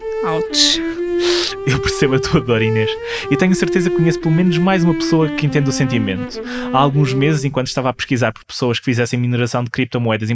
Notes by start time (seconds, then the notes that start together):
0.00 A4
0.50 D4
0.73 E4
0.96 F4
1.47 G4
2.49 A4
2.96 A#4
3.21 G4
3.47 F4
4.21 E4
4.44 F4
4.70 E4
5.19 D4
5.45 C4
6.16 B3
6.34 A3
6.42 B3
6.94 G3